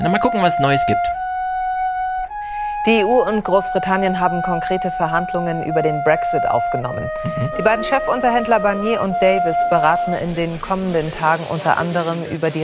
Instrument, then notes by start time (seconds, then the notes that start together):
flute
0.00 F5
1.13 F#5
2.28 G#5
3.42 F#5
5.68 F5
6.80 D#5
9.07 F5